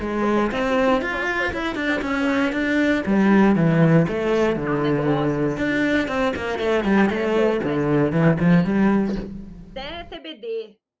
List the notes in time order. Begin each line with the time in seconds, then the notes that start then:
0.00 G#3
0.51 C4
1.01 F4
1.53 E4
1.75 D4
2.01 C#4
2.52 D4
3.05 G3
3.55 E3
4.07 A3
4.56 D3
5.57 D4
6.07 C4
6.36 A#3
6.58 A3
6.84 G3
7.09 A3
7.63 D3
8.12 E3
8.39 F3
8.64 G3